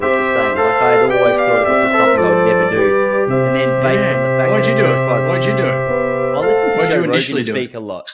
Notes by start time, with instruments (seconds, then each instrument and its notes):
0.01 tuba C4, trombone G4, horn C5, trumpet E5
0.55 tuba A3, trombone A4, trumpet F5
1.06 tuba B3, trombone G4, horn D5, trumpet G5
1.37 trumpet F5
1.65 tuba C4, trumpet E5
1.90 trombone A4, horn C5
2.04 trombone A#4
2.17 tuba F3, trombone A4, trumpet D5
2.74 tuba G3, trombone G4, horn B4
3.27 tuba C3, horn C5, trumpet E5
5.87 tuba B3
6.40 tuba A3, trombone A4, trumpet F5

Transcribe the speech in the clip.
was the same. Like I had always thought it was just something I would never do, and then based Yeah. on the fact Why'd that you do terrified, it? Why'd you do it? I listened to Joe Rogan speak a lot.